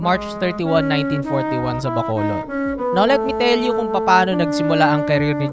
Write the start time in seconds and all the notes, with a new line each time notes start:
0.00 G#3
0.63 C#4
1.23 D#4
1.83 E4
2.15 D#4
2.47 C#4
2.77 B3
3.05 A3
4.30 D4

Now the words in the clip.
March 31, 1941 sa Bacolod. Now, let me tell you kung paano nagsimula ang career ni